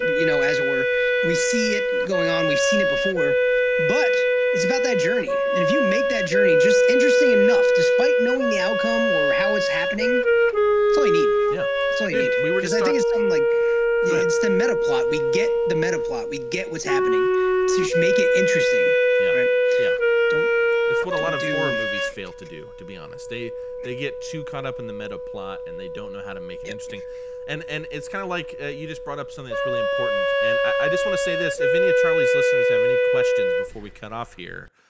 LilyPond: \new Staff \with { instrumentName = "clarinet" } { \time 4/4 \tempo 4 = 57 b'2 cis''4 b'4~ | b'4 cis''4 b'2 | cis''4. b'16 ais'16 gis'4 cis''8 b'8 | ais'1 |
fis'4 b'2 ais'4 | cis''4 b'2.~ | b'1 | cis''2 b'2 | }